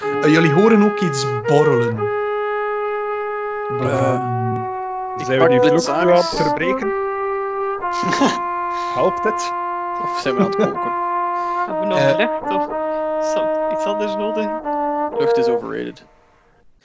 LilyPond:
\new Staff \with { instrumentName = "trombone" } { \time 4/4 \tempo 4 = 123 gis'2. ais'4 | gis'1 | fis'2. b4 | e'4 d'8 c'8 g'2 |
f'1~ | f'4 g'4 f'2 | dis'4. d'8 dis'2~ | dis'2 d'4 ais4 | }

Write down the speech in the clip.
Eh, jullie horen ook iets borrelen. Eh, zijn we die vloek nu aan het verbreken? Helpt het? Of zijn we aan het koken? Hebben we nog Eh. lucht of iets anders nodig? Lucht is overrated. Eh, Zet het, de